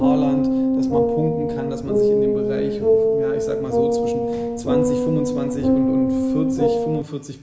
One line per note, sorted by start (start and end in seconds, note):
0.00 0.90 C4
0.90 1.84 A#3
1.87 2.81 G#3
2.81 3.70 A3
3.70 4.64 A#3
4.67 5.61 B3
5.62 6.56 C4
6.58 7.02 A#3